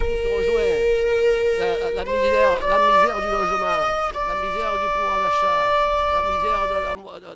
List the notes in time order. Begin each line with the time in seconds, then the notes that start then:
0.00 A#4
2.05 C5
2.61 D5
3.07 D#5
4.14 D5